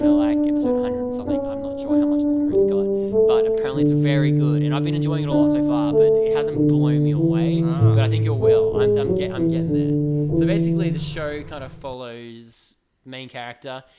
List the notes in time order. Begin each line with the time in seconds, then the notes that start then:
0.00 D4
0.62 B3
1.26 C#4
1.87 D4
2.51 G3
3.11 A3
3.73 D3
5.30 D4
5.91 A3
6.55 D3
7.16 E3
7.78 A2
8.40 A3
8.73 G#3
9.07 F#3
9.36 E3
9.67 D3
10.31 E3